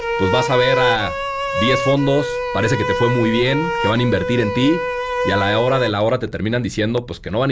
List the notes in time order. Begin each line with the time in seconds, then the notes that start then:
0.00 A#4
0.48 B4
0.97 C#5
1.97 B4
3.45 A#4
3.95 B4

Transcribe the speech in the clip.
pues vas a ver a 10 fondos, parece que te fue muy bien, que van a invertir en ti, y a la hora de la hora te terminan diciendo, pues que no van a